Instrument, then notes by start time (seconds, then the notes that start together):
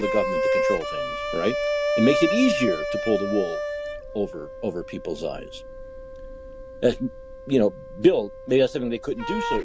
violin
0.00 C5
0.80 D5
4.00 C5
9.19 A#4